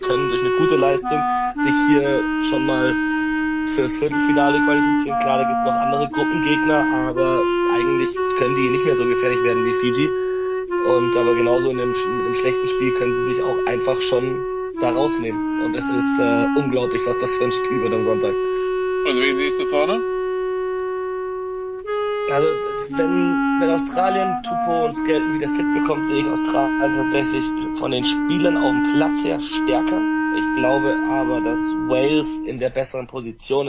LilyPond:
\new Staff \with { instrumentName = "clarinet" } { \time 4/4 \tempo 4 = 59 fis'4 b8 d'8 dis'2 | d'4 ais4 dis'4 f'4 | fis'2~ fis'8 f'4 fis'8~ | fis'2~ fis'8 e'8 dis'8 cis'8~ |
cis'8 fis'2.~ fis'8~ | fis'4. gis'4 cis'4 b8 | ais8 dis'8 d'8 dis'2 d'8~ | d'4 dis'2. | }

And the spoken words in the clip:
können durch eine gute Leistung sich hier schon mal fürs Viertelfinale qualifizieren. Klar, da gibt's noch andere Gruppengegner, aber eigentlich können die nicht mehr so gefährlich werden wie Fiji. Und aber genauso in dem, mit dem schlechten Spiel können sie sich auch einfach schon da rausnehmen. Und es ist äh, unglaublich, was das für ein Spiel wird am Sonntag. Und wen siehst du vorne? Also wenn, wenn Australien Tupo und Skelton wieder fit bekommt, sehe ich Australien tatsächlich von den Spielern auf dem Platz her stärker. Ich glaube aber, dass Wales in der besseren Position